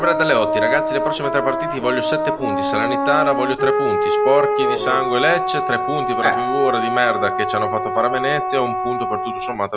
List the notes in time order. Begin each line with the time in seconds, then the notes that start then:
0.00 D#4
1.18 E4
1.78 D#4
2.38 C#4
3.58 G#4
4.79 F#4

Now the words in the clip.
Bradaleotti, ragazzi, le prossime tre partite voglio sette punti. Salernitana voglio tre punti. Sporchi oh. di sangue Lecce, tre punti per eh. la figura di merda che ci hanno fatto fare a Venezia. Un punto per tutto sommato